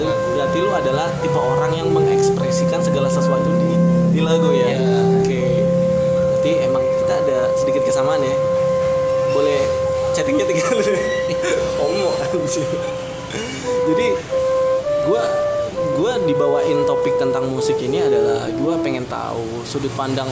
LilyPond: \new Staff \with { instrumentName = "horn" } { \time 4/4 \tempo 4 = 101 c''2 b'4 g'4 | c''2. b'4 | g'4 c''2.~ | c''1~ |
c''1~ | c''2. b'4 | c''4 d''4. c''8 b'4~ | b'4. a'8 gis'4 e'4 | }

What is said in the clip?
Menciptakan lagu. berarti lu adalah tipe orang yang mengekspresikan segala sesuatu di di lagu ya. Iya. Oke. Berarti emang kita ada sedikit kesamaan ya. Boleh chattingnya homo anjir jadi gue gue dibawain topik tentang musik ini adalah gue pengen tahu sudut pandang